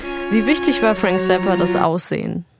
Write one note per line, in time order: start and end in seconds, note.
0.00 0.92 C#4
0.00 0.94 F4
0.00 1.84 C#5
0.00 0.94 G#5
0.95 1.84 F#3
0.95 1.40 F#4
0.95 1.84 A#5
1.40 1.84 F4